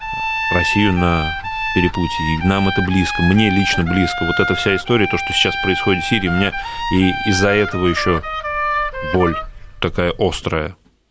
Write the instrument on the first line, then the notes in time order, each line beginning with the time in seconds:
oboe
0.00 A5
0.96 G5
1.43 A5
1.93 A#5
2.40 G5
2.89 G#5
3.35 G5
3.85 F5
4.85 G5
6.25 F5
6.52 G5
6.63 A#5
7.01 G5
7.47 F5
7.71 D#5
7.95 D5
8.22 D#5
8.43 D5
8.92 C5
9.19 D5
9.30 D#5